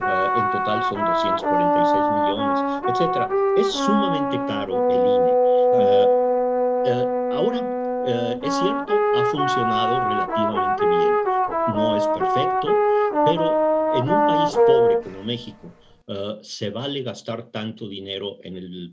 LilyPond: \new Staff \with { instrumentName = "trombone" } { \time 4/4 \tempo 4 = 128 fis'2 e'4 d'4~ | d'4 cis'4 fis'4 g'4 | cis'2 b2~ | b1~ |
b2 cis'4 gis'4 | fis'2 e'8 fis'8 gis'4 | fis'8 e'8 dis'4 fis'4 gis'4 | d'8 dis'4. d'4 ais4 | }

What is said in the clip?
en total son 246 millones, etcétera. Es sumamente caro el INE. ahora, es cierto, ha funcionado relativamente bien. No es perfecto, pero en un país pobre como México, uh, ¿se vale gastar tanto dinero en el